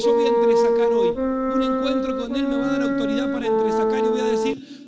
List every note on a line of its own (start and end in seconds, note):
0.00 1.13 A#3
1.14 2.27 C4
2.28 3.41 C#4
3.41 4.53 A3